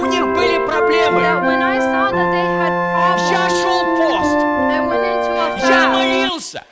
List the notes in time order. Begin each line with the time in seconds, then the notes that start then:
0.00 C4 E4 G4 C5
0.38 A#3
0.70 A3 F4 A4 F5
1.09 F3
1.40 C4 C5 G5
1.75 E4
2.10 F3 F4 A5
3.49 F4
3.83 E4
4.20 D4 D5
4.56 C4
4.90 A#3 G5
5.57 C4 E4 C5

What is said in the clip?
у них были проблемы, that when I saw that they had я problems, шел пост, I went into a я fast. молился,